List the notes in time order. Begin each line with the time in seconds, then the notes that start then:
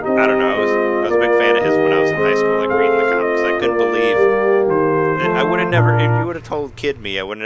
0.00 C4 D#4 G4 D#5
0.54 G#3 C4 F4
1.06 A#3 D5
1.59 D#3 G4 D#5
2.15 G#3 C4 G#4
2.69 A3 F5
3.09 F4
3.20 D#5
3.60 A#3 D5
4.13 G3 G4
4.66 D#3 C5
5.19 F3 A3 F4
5.71 A#2 D4 A#4